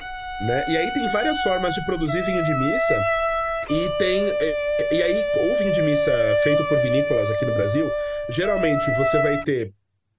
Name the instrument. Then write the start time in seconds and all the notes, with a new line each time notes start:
violin
0.00 F#5
2.07 E5
3.67 D5
8.42 E5